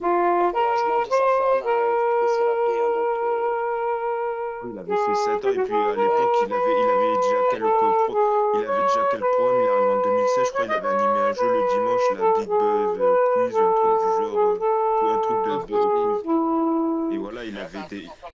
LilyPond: \new Staff \with { instrumentName = "saxophone" } { \time 4/4 \tempo 4 = 111 f'4 ais'4 c''4 ais'4~ | ais'1~ | ais'4 gis'4 g'16 fis'16 gis'8 ais'4 | b'2 a'4 gis'4 |
cis''4 b'2~ b'8 cis''16 dis''16 | cis''4 b'4. a'8 gis'4 | b'4 a'4. gis'8 a'4~ | a'4 gis'4 e'2 | }